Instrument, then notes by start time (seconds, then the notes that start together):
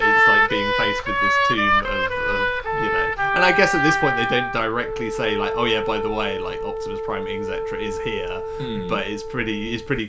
oboe
0.00 A4
0.49 B4
1.05 C#5
1.56 D5
1.83 C5
2.09 B4
2.64 A4
3.16 G4
4.73 A4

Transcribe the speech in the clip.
it's like being faced with this tomb of of you know. And I guess at this point they don't directly say like, oh yeah, by the way, like Optimus Prime, etc. is here, mm. but it's pretty it's pretty